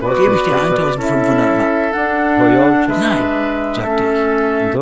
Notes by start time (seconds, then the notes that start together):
0.00 B3 F#4 B4 D5
0.96 C#4 E4 A4 E5
1.92 D4 F#5
2.87 G#3 B4 E5
3.83 A3 C#4 A4